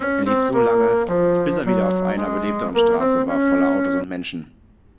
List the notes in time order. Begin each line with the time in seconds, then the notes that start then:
0.00 C#4
0.25 C4
0.52 A#3
1.07 F3
1.65 F#3
2.16 G#3
2.73 A#3
2.99 C4
3.26 C#4